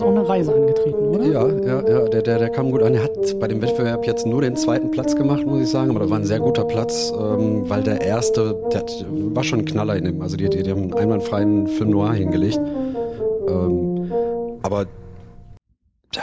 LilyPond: \new Staff \with { instrumentName = "tuba" } { \time 4/4 \tempo 4 = 132 ais4 a4 gis4 g4 | a4 ais4 a4 g4 | ais2 dis'4 d'4 | dis'4 dis4 ais2 |
b4 c'8 ais8 a4 ais4 | dis2. g4 | ais4 dis'4 dis4 dis'8 d'8 | c'8 ais8 a8 g8 f4 ais4 | }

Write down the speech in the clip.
auch eine Reise angetreten, oder? Ja, ja, ja, der, der, der kam gut an. Er hat bei dem Wettbewerb jetzt nur den zweiten Platz gemacht, muss ich sagen, aber das war ein sehr guter Platz, ähm, weil der erste, der war schon ein Knaller in dem, also die, die, die haben einen einwandfreien Film noir hingelegt. Ähm, aber da